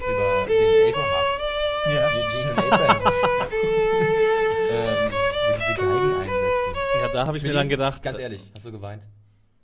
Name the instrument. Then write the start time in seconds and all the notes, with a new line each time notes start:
violin
0.00 B4
0.47 A4
0.93 C#5
1.39 D5
2.54 C#5
3.00 B4
3.50 A4
4.85 D5
5.11 C#5
5.32 D5
5.59 E5
5.77 F#4
6.27 B4
6.74 C#5